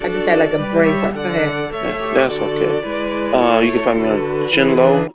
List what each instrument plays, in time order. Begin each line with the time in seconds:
0.00 cello D4, viola F#4, violin A4 D5
0.56 cello G3, viola G4, violin B4
0.82 violin C#5 E5
1.12 cello D3, viola A4, violin D5 F#5
1.71 cello A3, violin C#5 E5
1.99 viola G4
2.26 cello D3, viola F#4, violin A4 D5
2.82 cello G#3, viola E4, violin B4
3.37 cello A3, violin A4 C#5
3.95 cello D3, viola F#4, violin B4
4.52 cello E3, viola E4, violin G#4
4.81 viola D4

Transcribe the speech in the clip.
I just had like a brain fart. Go ahead. That, that's okay. Uh, you can find me on Shinlo,